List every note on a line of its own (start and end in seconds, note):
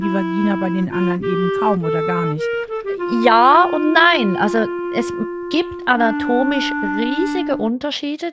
0.00 0.87 E4
0.89 1.19 F4
1.19 1.78 G4
1.79 2.36 A4
2.36 2.66 A#4
2.68 2.82 A4
2.84 2.97 G4
2.97 5.93 F4
5.93 7.70 D4